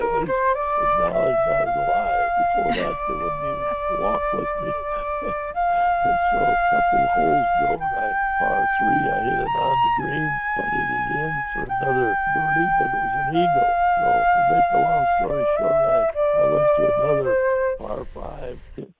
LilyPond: \new Staff \with { instrumentName = "flute" } { \time 4/4 \tempo 4 = 108 ais'8 c''8 d''4 e''4 f''4~ | f''4 d''2.~ | d''2 f''2~ | f''2 g''2~ |
g''4 ais''4 gis''2~ | gis''4 g''2. | f''2.~ f''8 d''8 | e''4 d''2 c''4 | }